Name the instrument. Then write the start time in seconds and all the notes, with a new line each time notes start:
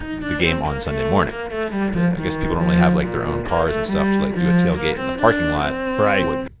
cello
0.00 D#4
0.22 D4
0.44 C4
0.66 A#3
0.86 A3
1.29 A#3
1.50 A3
1.71 G3
1.94 F3
2.16 D#3
2.58 F3
3.03 A#2
3.47 A#3
3.67 A3
3.88 G3
4.36 F3
4.74 A#3
4.97 C4
5.18 D4
5.60 C4